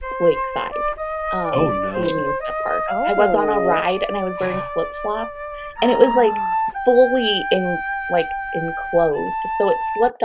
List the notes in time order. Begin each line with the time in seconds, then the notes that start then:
0.01 C5
0.70 D5
0.96 D#5
1.44 D5
1.92 C5
2.40 D#5
2.88 F5
3.38 D#5
3.82 D5
5.75 A#5
6.23 A5
6.73 G5
9.13 A5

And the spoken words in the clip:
Lakeside. Um, Oh, no. Amusement park. I was on a Oh. ride and I was wearing flip flops, and it was like fully in like enclosed so it slipped